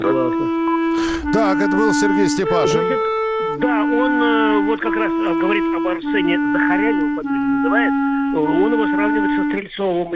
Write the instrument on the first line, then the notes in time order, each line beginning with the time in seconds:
clarinet
0.00 E4
1.21 D4
2.42 A4
3.57 D4
4.81 E4
6.01 D4
7.21 C#4
8.41 D4